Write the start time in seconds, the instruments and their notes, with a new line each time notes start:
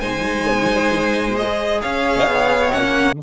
0.00 cello G#3, viola D#4, violin C5 G#5
1.34 viola G#4, violin D#5
1.81 cello C#4, violin C#5 F5
2.26 cello B3
2.72 cello A#3, viola C#4, violin F#5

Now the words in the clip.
linda, linda cantiga. É, a, a, não